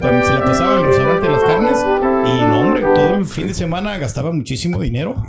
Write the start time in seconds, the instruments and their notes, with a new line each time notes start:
0.00 tuba B3, trombone G4, saxophone D5, oboe G5
0.40 tuba C4, oboe E5
0.62 saxophone C5
0.81 tuba G3, oboe D5
1.00 saxophone B4
1.20 tuba A3, saxophone A4, oboe C5
1.41 trombone F#4
1.49 trombone E4
1.59 tuba B3, trombone D4, oboe B4
1.81 saxophone G4
2.00 tuba C4, trombone E4, oboe A4
2.38 tuba D4, trombone D4, saxophone F#4
2.60 trombone C4
2.79 tuba G3, trombone B3, saxophone D4, oboe G4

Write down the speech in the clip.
se, la pasaba en el restaurante de las carnes y no, hombre, todo el fin de semana gastaba muchísimo dinero.